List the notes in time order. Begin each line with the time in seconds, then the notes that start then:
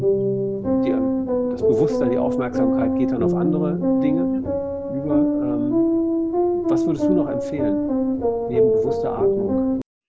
0.00 G3
0.64 C4
1.26 B3
1.60 A3
1.88 B3
2.54 C4
3.19 F3
3.80 C4
4.44 C#4
5.08 D4
5.70 E4
6.33 F4
6.63 E4
6.99 D4
7.25 C#4
7.58 D4
7.88 C4
8.21 A#3
8.52 A3
8.85 A#3
9.18 G3
9.48 C4